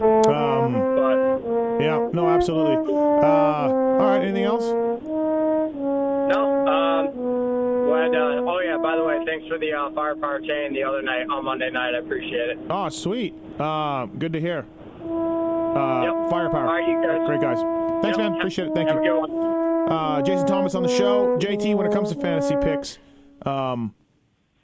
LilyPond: \new Staff \with { instrumentName = "horn" } { \time 4/4 \tempo 4 = 84 a8 ais8 c'4 ais4 f'8 dis'8 | d'4 c'4 ais4 dis'4 | cis'2 b2 | e'4 dis'2.~ |
dis'1~ | dis'4 e'2.~ | e'2 dis'4 e'4 | cis'4 b4 gis4 cis'4 | }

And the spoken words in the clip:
Um, But yeah, no, absolutely. Uh, all right, anything else? no, um, glad. Uh, oh yeah, by the way, thanks for the uh, firepower chain the other night on Monday night. I appreciate it. Oh, sweet. Uh, good to hear. Uh, Firepower. All right, you guys. Great guys. Thanks, man. Appreciate it. Thank Have you. a good one. Uh, Jason Thomas on the show. JT, when it comes to fantasy picks, um,